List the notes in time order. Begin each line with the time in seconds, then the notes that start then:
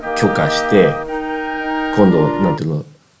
0.00 D#3 A#3 G4 D#5
1.06 D#4 A#4 G5
1.58 D#4
2.08 D4 F4 A#5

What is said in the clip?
許可して今度なんていうの